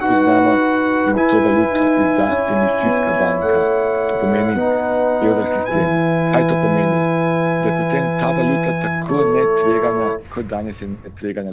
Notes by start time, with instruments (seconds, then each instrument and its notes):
0.00 tuba D#4, trombone F#4, horn B4, trumpet F#5
1.13 tuba E4, trombone E4, trumpet G#5
1.69 tuba D#4
2.27 tuba C#4, horn C#5
2.84 tuba B3
3.40 tuba A3, trumpet F#5
4.53 tuba B3, trombone D#4, horn B4
5.65 tuba E3, trombone E4, trumpet G#5
9.07 tuba A3, horn A4, trumpet C#5